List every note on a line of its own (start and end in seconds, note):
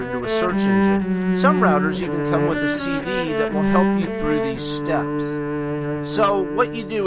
0.00 0.23 B3
0.23 0.49 A3
0.51 0.99 G3
0.99 2.00 F#3
2.05 2.53 D3
2.53 2.78 D4
2.78 3.03 C#4
3.03 3.27 B3
3.27 3.51 A3
3.51 4.01 G3
4.06 4.54 A3
4.54 7.06 D3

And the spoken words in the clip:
into a search engine. Some routers even come with a CD that will help you through these steps. So what you do